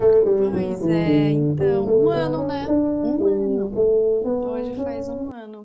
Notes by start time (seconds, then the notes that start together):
0.00 A3
0.25 G3
0.53 F#3
0.81 E3
1.04 D3
1.58 G3
1.86 A3
2.14 B3
2.36 C#4
2.67 D4
3.19 G3
3.75 A3
4.24 B3
4.77 C#4